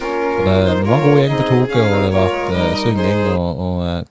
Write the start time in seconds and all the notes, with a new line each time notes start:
0.00 A#3 C#4 F4 A#4
0.63 D#4 C5
0.82 F4 A#4 C#5
1.23 D#4 G#4 D#5
1.30 C4
1.68 C#4 F5
1.88 C4 D#4
2.10 A#3 F4 A#4 C#5
2.30 G#3
2.52 G3 D#4 D#5
2.95 G#3 G#4 C5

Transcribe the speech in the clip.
For det, vi var en god gjeng på toget, og det ble synging og, og